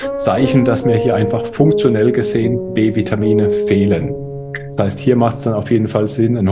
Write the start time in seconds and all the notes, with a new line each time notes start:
0.01 C#4
0.42 C4
0.82 A#3
1.57 G#3
2.41 F#3
3.19 G#3
4.00 C#3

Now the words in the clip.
Zeichen, dass mir hier einfach funktionell gesehen B-Vitamine fehlen. Das heißt, hier macht es dann auf jeden Fall Sinn, einen